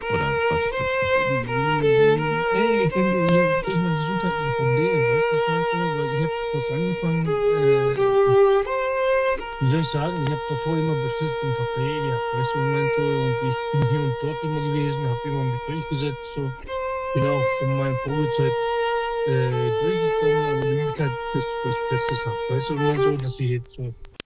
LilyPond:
\new Staff \with { instrumentName = "violin" } { \time 4/4 \tempo 4 = 83 ais'4 c''4 ais'8 a'8 ais'4 | c''4 ais'2.~ | ais'2 gis'4 g'4 | c''4 ais'2.~ |
ais'1~ | ais'2. c''4~ | c''4 ais'2 a'4~ | a'4 ais'2~ ais'8 a'16 g'16 | }